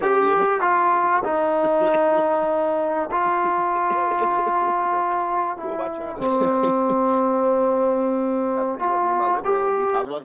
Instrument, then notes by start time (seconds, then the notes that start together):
trombone
0.01 G4
0.60 F4
1.23 D#4
3.11 F4
5.57 E4
6.18 C4
8.79 F4
9.44 G4